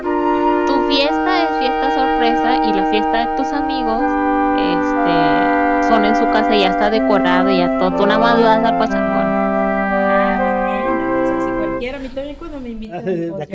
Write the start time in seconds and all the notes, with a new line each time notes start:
0.00 D4 F4 A#4 A#5
1.00 D#4 G5
3.94 B3 D4 G4
4.94 F5
6.90 C4 E5
7.87 F3 A4 D5
8.40 E5
8.64 F5
8.87 G3 G4 E5
9.86 B3 D5
10.37 C5
10.82 C3 E4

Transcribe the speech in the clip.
tu fiesta es fiesta sorpresa y la fiesta de tus amigos, este, son en su casa y ya está decorado y ya todo. Tú nada más vas al pachangón. Ah, bueno, o sea, si cualquiera, a mí también cuando me invitan, Ya pues que